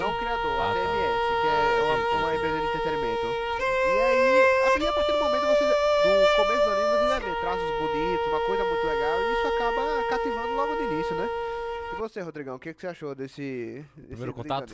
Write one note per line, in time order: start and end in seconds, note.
0.00 3.59 A#4
3.59 4.79 C5
4.80 7.20 D5
7.21 12.01 A#4